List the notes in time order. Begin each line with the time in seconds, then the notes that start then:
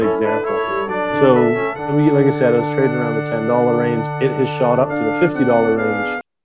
0.00 A3 C#4 E4 A4
0.23 D4 B4
0.43 E4 A4 C#5
0.68 G3
0.87 F#3 D4 D5
1.12 D3
1.32 A3 E5
1.53 C#4
1.75 D3 D4 F#5
4.88 D4 F5
5.33 C4 F#5
5.75 B3 G#4 F5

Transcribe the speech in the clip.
example. So, like I said, I was trading around the $10 range. It has shot up to the $50 range.